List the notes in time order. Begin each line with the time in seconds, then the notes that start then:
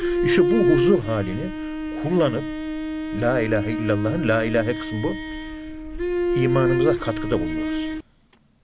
0.00 F4
1.02 D#4
5.98 F4
7.00 D#4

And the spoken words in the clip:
İşte bu huzur halini kullanıp La ilahe illallah'ın la ilahe kısmı bu. imanımıza katkıda bulunuruz.